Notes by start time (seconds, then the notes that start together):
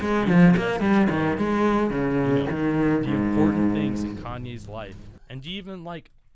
0.00 G#3
0.27 F3
0.56 A#3
0.80 G3
1.10 D#3
1.37 G#3
1.90 C#3
2.50 D#3
3.05 G#2